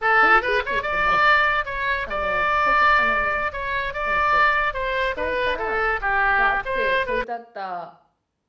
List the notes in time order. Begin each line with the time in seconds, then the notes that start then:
0.01 A4
0.41 B4
0.65 C#5
0.82 D5
1.65 C#5
2.09 D5
3.52 C#5
3.93 D5
4.73 C5
5.16 B4
5.58 A4
6.01 G4
6.65 C5
7.06 B4